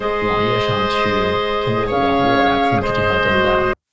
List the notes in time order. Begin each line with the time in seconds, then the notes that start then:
0.00 G#3 G#4 C5 D#5
1.87 C#4 C#5 F5
2.80 G#3 C5 D#5
3.29 F#4